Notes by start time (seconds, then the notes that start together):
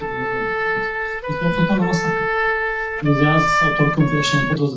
0.00 A4
1.22 B4
1.80 A4
3.04 D5
3.99 C#5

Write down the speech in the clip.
tego nie ogląda. Jest to totalna masakra. Więc ja z autorką wyjaśniałem po drodze